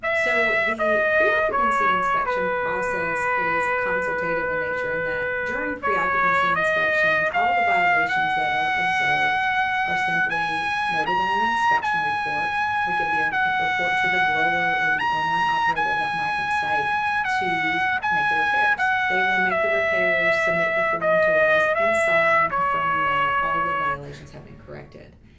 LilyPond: \new Staff \with { instrumentName = "trumpet" } { \time 4/4 \tempo 4 = 80 e''4 dis''4 cis''4 b'4~ | b'2.~ b'8. cis''16~ | cis''8. dis''4 f''4 fis''4~ fis''16~ | fis''4.~ fis''16 gis''4 ais''4 gis''16~ |
gis''4.~ gis''16 fis''2~ fis''16 | ais''4 gis''2 fis''4 | gis''4 fis''4 e''2 | dis''4 e''4 cis''2 | }